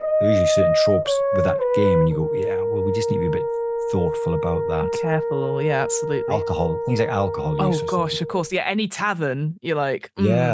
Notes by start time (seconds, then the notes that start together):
0.00 D#5
1.05 C#5
1.59 B4
2.10 A#4